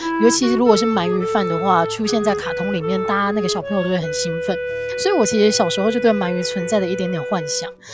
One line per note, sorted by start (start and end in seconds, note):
0.00 0.40 E4
0.40 0.60 F#4
0.62 1.01 A4
1.01 1.18 G#4
1.18 1.99 A4
2.02 2.41 G#4
2.41 2.80 B4
2.80 3.20 A4
3.22 3.61 G#4
3.61 4.01 C#5
4.01 7.73 B4